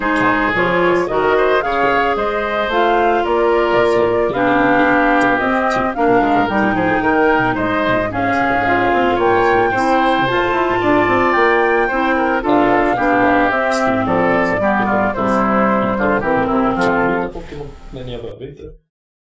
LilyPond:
<<
  \new Staff \with { instrumentName = "flute" } { \time 4/4 \tempo 4 = 111 c''4 cis''4 dis''4 f''4 | dis''4 f''4 d''2 | f''2 dis''4 f''4 | g''2 dis''4 f''4~ |
f''4 g''2 a''4~ | a''4 g''2 f''4~ | f''4 e''4 d''2 | c''2 ais'4 a'4 | }
  \new Staff \with { instrumentName = "oboe" } { \time 4/4 gis'2 ais'8 c''8 cis''4 | c''2 ais'2 | g'2. ais'4~ | ais'8 gis'8 ais'4 c''4 gis'4~ |
gis'4 cis''4 c''2 | d''2 c''8 ais'8 a'4 | g'2 a'4 g'8 f'8 | e'4. f'8 g'8 e'8 f'4 | }
  \new Staff \with { instrumentName = "clarinet" } { \time 4/4 dis'4 f'4 fis'4 gis'4~ | gis'4 f'2. | d'2 c'4 d'4 | dis'2. cis'4 |
f'2 e'4 f'4~ | f'2 e'4 f'4 | d'4 c'2 b4 | g2 c'2 | }
  \new Staff \with { instrumentName = "bassoon" } { \time 4/4 gis4 f4 dis4 cis4 | gis4 a4 ais2 | b2 c'4 ais8 gis8 | g8 f8 dis4 gis4 cis'4~ |
cis'8 c'8 ais4 c'4 f'8 e'8 | d'8 c'8 ais4 c'4 d'4 | b4 c'4 f4 g4 | c4. d8 e8 c8 f4 | }
>>